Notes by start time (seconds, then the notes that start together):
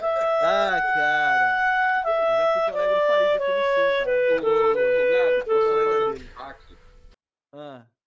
0.00 E5
0.67 F#5
2.03 E5
2.72 D5
3.38 C#5
4.05 B4
4.41 A4
4.74 B4
5.46 A4